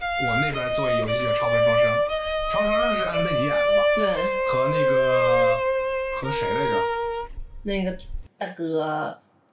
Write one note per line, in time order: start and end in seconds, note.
0.00 0.52 F5
0.54 1.05 D#5
1.07 2.08 D5
2.08 3.12 D#5
3.13 4.15 D5
4.15 6.22 C5
6.23 7.26 A#4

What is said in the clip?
我那边做一游戏叫《超凡双生》，《超凡双生》是艾伦佩吉演的嘛，对，和那个和谁来着？那个大哥